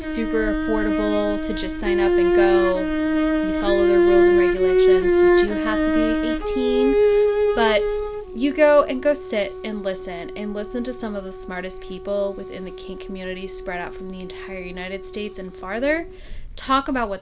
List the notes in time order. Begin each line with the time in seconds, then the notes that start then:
0.00 D#4
1.83 F4
2.74 D#4
3.65 F4
4.56 F#4
5.01 F4
5.48 D#4
6.40 G#4
8.20 F#4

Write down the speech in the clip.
super affordable to just sign up and go. You follow their rules and regulations. You do have to be 18, but you go and go sit and listen and listen to some of the smartest people within the kink community spread out from the entire United States and farther talk about what